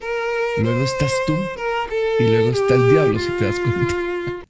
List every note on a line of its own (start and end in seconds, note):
0.00 0.63 A#4
0.63 1.56 C5
1.56 1.87 A#4
1.89 2.52 A4
2.52 3.15 G4
3.15 4.41 F4